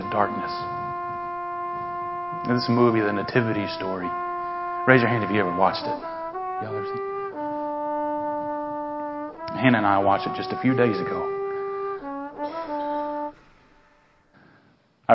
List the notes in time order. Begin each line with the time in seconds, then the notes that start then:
0.00 F4
3.32 E4
4.02 F4
5.66 E4
5.81 D4
6.01 E4
6.33 F#4
6.67 G4
7.33 D4
9.34 E4
10.00 F#4
10.67 G4
12.00 C#4
12.36 D4
12.50 E4
12.66 D4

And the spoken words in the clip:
of darkness. This movie, The Nativity Story, raise your hand if you ever watched it. Y'all ever seen? Hannah and I watched it just a few days ago. I